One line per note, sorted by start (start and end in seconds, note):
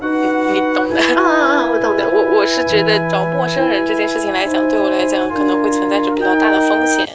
0.00 0.88 D#4
0.00 0.90 F#4
0.00 4.43 B4
0.00 0.87 F#5
0.87 2.67 E4
0.87 5.29 E4
0.87 6.17 G#5
2.67 3.55 E3
3.56 4.41 E4
4.41 5.30 D#4
4.41 5.31 C5
5.29 6.20 D4
5.29 6.17 F4
5.29 7.06 A#4
6.19 7.06 D#4
6.19 7.06 G5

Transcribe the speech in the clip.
你你懂的。啊啊啊！我懂的。我我是觉得找陌生人这件事情来讲，对我来讲可能会存在着比较大的风险。